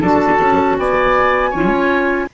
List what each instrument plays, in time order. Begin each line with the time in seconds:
0.00 bassoon D4, clarinet F#4, oboe A4, flute A5
0.40 bassoon C#4
0.78 bassoon B3, oboe D5, flute G#5
1.50 bassoon C#4, clarinet F4, oboe C#5